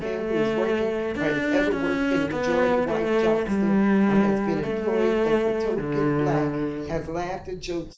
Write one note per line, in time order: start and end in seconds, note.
0.00 1.15 A3
1.15 1.72 D4
1.72 2.29 C#4
2.31 2.87 B3
2.87 3.45 A3
3.48 4.62 G3
4.62 5.77 A3
5.77 6.92 D3